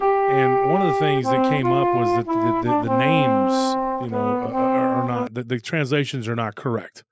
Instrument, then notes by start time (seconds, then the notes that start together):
saxophone
0.00 G4
1.21 C4
1.60 F4
2.24 E4
2.64 D4
2.84 C4
4.09 B3
4.50 C4
5.10 B3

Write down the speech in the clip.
and one of the things that came up was that the the, the names, you know, uh, are not the, the translations are not correct.